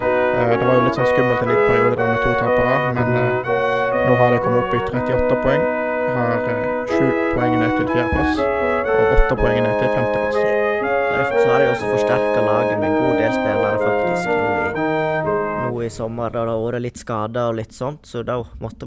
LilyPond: <<
  \new Staff \with { instrumentName = "trumpet" } { \time 4/4 \tempo 4 = 122 b'4 cis''4 dis''4 e''4 | fis''4 dis''4 b'4 fis''4 | dis''4 cis''4 b'2~ | b'2 e''4 fis''4 |
gis''4 e''4 fis''4 gis''4~ | gis''4 dis''4 f''4 g''4 | gis''2 g''2 | f''2 g''4 c''4 | }
  \new Staff \with { instrumentName = "horn" } { \time 4/4 fis'4. e'8 b'2 | cis''4 b'4 fis'4 cis''4~ | cis''8 b'4 ais'8 b'2~ | b'1~ |
b'4 cis''2 c''4~ | c''2 cis''2 | c''2 ais'4 c''4~ | c''4 ais'2 gis'4 | }
  \new Staff \with { instrumentName = "trombone" } { \time 4/4 dis'4 cis'4 fis'4 gis'4 | fis'2 dis'4 fis'4~ | fis'2 dis'2~ | dis'2 gis'4 fis'4 |
e'8 fis'8 gis'4 a'4 dis'4~ | dis'4 gis'2 ais'4 | dis'1~ | dis'4 d'4 dis'2 | }
  \new Staff \with { instrumentName = "tuba" } { \time 4/4 b4 ais4 b4 gis4 | ais4 b4 b,4 ais4 | b4 fis4 b2~ | b2 e'4 dis'4 |
e'8 dis'8 cis'8 b8 a4 gis4~ | gis2 cis'4 ais4 | gis2 dis'8 d'8 c'8 ais8 | gis8 f8 ais4 dis4 gis4 | }
>>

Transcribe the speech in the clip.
Eh, det var jo litt sånn skummelt en liten periode der med to tapere, men eh, nå har de kommet opp i 38 poeng. Har eh, sju poeng ned til fjerdeplass, og åtte poeng ned til femteplass. De- Så har de også forsterka laget med en god del spillere faktisk nå i, nå i sommer, da det har vært litt skader og litt sånt, så da måtte